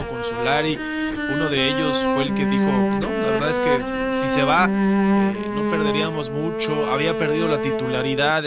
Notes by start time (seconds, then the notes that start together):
0.00 A#3
0.76 D#4
1.15 D4
1.55 C4
2.26 G3
3.04 A3
3.42 B3
3.79 C4
4.57 G3
5.33 G#3
6.07 A3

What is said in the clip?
o con Solari. Uno de ellos fue el que dijo, pues no, la verdad es que si se va, eh, no perderíamos mucho, había perdido la titularidad